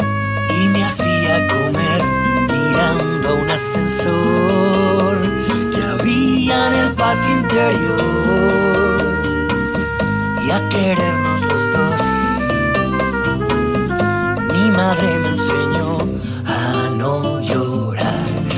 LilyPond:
\new Staff \with { instrumentName = "trumpet" } { \time 4/4 \tempo 4 = 121 cis''2 dis''4. cis''8 | c''4 ais'4 gis'2~ | gis'1~ | gis'4 ais'4 c''4 ais'4~ |
ais'1~ | ais'2 c''4 ais'4 | a'4 d''4 c''8 ais'8 gis'4 | f'4 ais'4 b'4 ais'4 | }